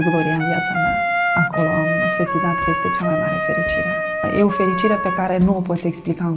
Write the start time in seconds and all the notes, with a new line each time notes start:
0.00 G#5
0.39 F#5
0.74 F5
1.52 D#5
2.26 C#5
3.02 D#5
4.48 C#5